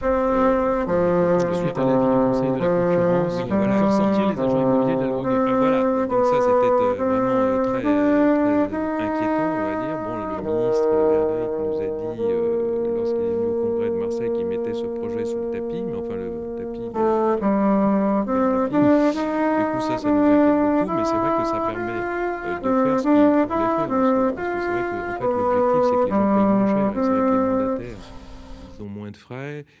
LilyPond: \new Staff \with { instrumentName = "bassoon" } { \time 4/4 \tempo 4 = 69 c'4 f4 c4 f4 | g4 c4 c'4 b4 | c'4 d'4 dis'2 | dis2 ais2~ |
ais2.~ ais8 a8 | g4 c'8 d'8 dis'4 d'4 | e'4 f'4 c'8 d'8 e'8 c'8 | f'4 b4 g4 c'4 | }